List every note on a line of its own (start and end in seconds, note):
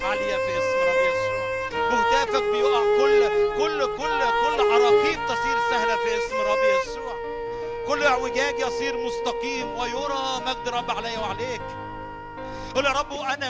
0.00 1.70 C5
1.71 2.27 A#4
2.27 3.98 G#4
4.00 4.57 A#4
4.57 5.14 G#4
5.15 6.29 A#4
6.29 6.85 C5
6.85 13.14 A#4